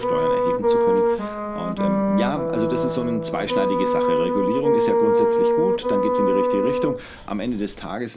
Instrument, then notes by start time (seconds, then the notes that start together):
bassoon
0.00 B3
0.61 A#3
1.17 G#3
1.76 G3
2.32 E3
3.47 B3
4.62 A#3
5.81 B3